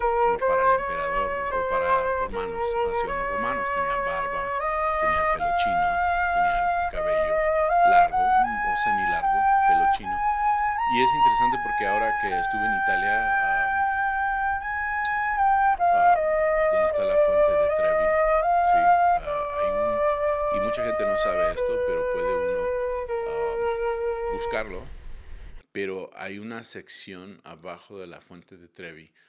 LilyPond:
\new Staff \with { instrumentName = "flute" } { \time 4/4 \tempo 4 = 78 ais'8 c''8 cis''4 c''4 ais'4 | cis''2 dis''4 f''4~ | f''4 dis''4 f''8 fis''8 gis''4 | g''4 gis''4 ais''4 gis''4 |
g''2. gis''4 | g''8 f''8 dis''4 d''4 dis''4 | f''4 d''2 dis''4 | b'2 ais'2 | }